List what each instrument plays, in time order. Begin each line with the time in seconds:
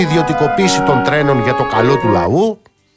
0.00 bassoon G#3, clarinet B3, oboe B4, flute G#5
0.30 flute F5
0.57 bassoon F#3, clarinet C#4, oboe A#4, flute F#5
1.13 bassoon C#3, clarinet G#4, oboe C#5, flute G#5
1.71 bassoon D#3, clarinet F#4, flute A#5
2.00 bassoon F3, clarinet F4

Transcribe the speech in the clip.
ιδιωτικοποίηση των τρένων για το καλό του λαού,